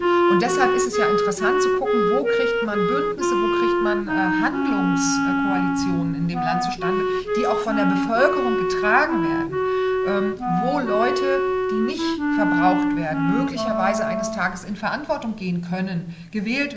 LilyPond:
\new Staff \with { instrumentName = "clarinet" } { \time 4/4 \tempo 4 = 133 f'4 fis'4 gis'4 fis'4 | gis'4 ais'4 gis'4 f'4~ | f'4 dis'4 cis'2~ | cis'2 b4 fis'4 |
gis'4 cis'4 fis'2 | e'4 fis'2 b4 | fis'2~ fis'8 e'8 d'4~ | d'4 cis'4 a2 | }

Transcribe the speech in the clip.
Und deshalb ist es ja interessant zu gucken, wo kriegt man Bündnisse, wo kriegt man äh, Handlungskoalitionen in dem Land zustande, die auch von der Bevölkerung getragen werden, ähm, wo Leute, die nicht verbraucht werden, möglicherweise eines Tages in Verantwortung gehen können, gewählt